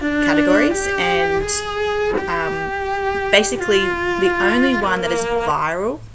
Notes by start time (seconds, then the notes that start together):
0.00 D4
0.70 G4
1.41 G#4
2.17 G4
3.59 F4
4.83 A#3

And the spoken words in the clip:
categories, and um, basically, the only one that is viral